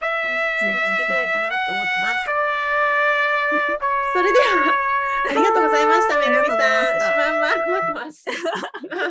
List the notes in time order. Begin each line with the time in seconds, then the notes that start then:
0.01 E5
1.50 F#5
2.26 D5
3.80 C#5
5.35 A4
6.10 D5
6.48 E5